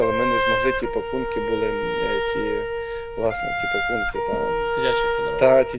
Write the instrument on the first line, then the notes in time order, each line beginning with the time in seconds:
oboe
0.00 C5
0.83 A#4
3.29 F5
4.14 A#4